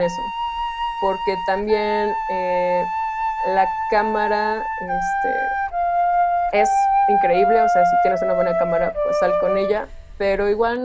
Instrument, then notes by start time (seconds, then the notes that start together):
flute
0.00 A#5
1.67 A5
4.88 G5
5.70 F5
6.53 G5
7.32 F5
8.12 E5
8.93 D5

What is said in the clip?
eso. Porque también eh, la cámara este, es increíble, o sea, si tienes una buena cámara, pues sal con ella, pero igual